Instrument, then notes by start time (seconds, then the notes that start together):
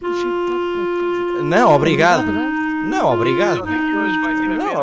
clarinet
0.01 F4
2.13 D#4
3.07 F4
3.62 D#4